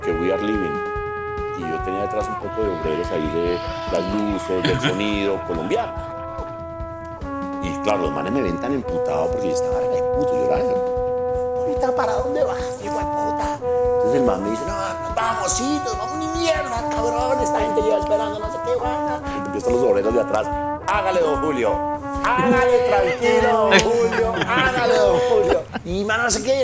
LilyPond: \new Staff \with { instrumentName = "trombone" } { \time 4/4 \tempo 4 = 75 gis'2 fis'4 e'4~ | e'1~ | e'4 cis'2 b4~ | b1 |
d'4 b4 e'4 fis'4~ | fis'4 d'2 e'8 d'8 | cis'8 b8 cis'8 d'8 e'8 cis'8 d'8 cis'8 | b4 a4 fis4 b4 | }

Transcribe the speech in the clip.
que we are leaving. Y yo tenía detrás un poco de obreros ahí de las luces, del sonido colombiano. Y claro, los manes me ven tan emputado porque yo estaba re puto, yo era, ¿para dónde vas, hijo de puta? Entonces el man me dice, no, nos vamos, sí, nos vamos, ni mierda, cabrón, esta gente lleva esperando, no sé qué. Y empiezan los obreros de atrás, hágale, don Julio, hágale, tranquilo, don Julio, hágale, don Julio. Y man, no sé qué,